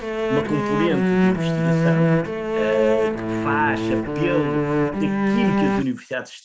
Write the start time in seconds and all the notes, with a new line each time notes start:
0.00 A3
0.46 G#3
0.90 F#3
1.35 E3
2.25 A3
3.14 A2
4.06 D3
4.93 G3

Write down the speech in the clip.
uma componente de investigação uh, que faz apelo daquilo que as universidades